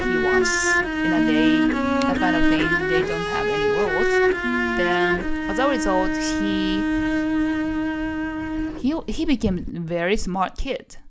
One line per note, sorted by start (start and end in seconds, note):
0.00 0.42 F#4
0.42 0.83 F4
0.83 1.70 D#4
1.72 2.15 C#4
2.16 2.59 D#4
2.62 2.80 F4
2.80 3.02 F#4
3.02 3.87 G#4
3.87 4.30 F#4
4.31 5.18 F4
5.21 8.69 D#4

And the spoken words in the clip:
he watched in a day, that mm. kind of thing. They don't have any rules. Mm. Then as a result, he he he became very smart kid.